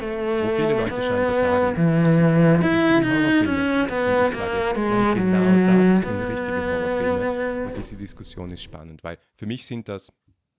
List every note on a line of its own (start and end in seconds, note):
0.00 0.86 A3
0.89 1.75 B3
1.76 2.61 E3
2.61 3.02 E4
3.02 3.45 D#4
3.45 3.88 C#4
3.88 4.31 B3
4.33 4.75 A#3
4.75 5.16 G#3
5.16 6.02 F#3
6.03 7.74 B3